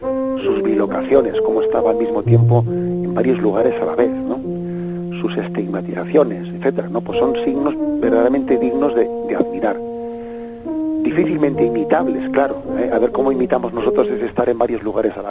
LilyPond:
\new Staff \with { instrumentName = "tuba" } { \time 4/4 \tempo 4 = 135 c'4 g4 c'8 ais8 a4 | ais4 ais,4 f2 | ais4 c'4 f2~ | f1 |
ais4 dis'8 d'8 c'4 ais4~ | ais1 | dis'4 dis4 ais4 c'4 | cis'8 c'8 ais8 gis8 fis4 gis4 | }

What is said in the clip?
Sus bilocaciones, cómo estaba al mismo tiempo en varios lugares a la vez, ¿no? Sus estigmatizaciones, etcétera, ¿no? Pues son signos verdaderamente dignos de, admirar. Difícilmente imitables, claro. ¿eh? A ver cómo imitamos nosotros es estar en varios lugares a la